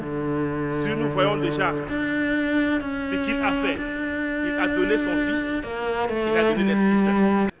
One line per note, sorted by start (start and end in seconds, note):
0.00 1.87 D3
1.88 2.80 D4
2.80 3.74 C#4
3.76 5.63 D4
5.63 6.09 A#3
6.09 6.55 A3
6.55 7.49 G3